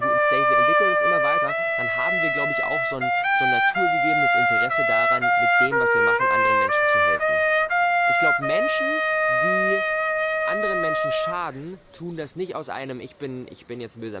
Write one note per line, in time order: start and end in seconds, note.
0.00 1.47 D5
1.47 2.96 E5
3.00 3.23 F5
3.23 3.73 G5
3.74 4.69 F5
4.69 5.19 E5
5.21 5.70 F5
5.71 6.19 A#4
6.19 6.68 C5
6.68 7.18 D5
7.19 7.69 D#5
7.69 8.41 F5
8.41 11.39 D#5